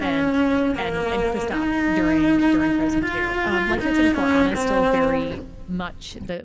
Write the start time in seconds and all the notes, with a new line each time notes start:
0.00 C#4
0.75 A#3
1.51 D#4
3.02 F4
3.80 D#4
4.14 C#4
4.54 C4